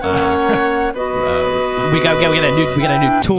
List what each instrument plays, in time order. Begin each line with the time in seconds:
0.00 bassoon A#3, clarinet C#4, oboe C#5, flute F#5
0.93 bassoon B3, clarinet F#4, oboe B4, flute D#5
2.77 bassoon E4, clarinet E4, flute G5
3.01 clarinet D4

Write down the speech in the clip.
Uh, uh, we got we got, we got a new we got a new tool.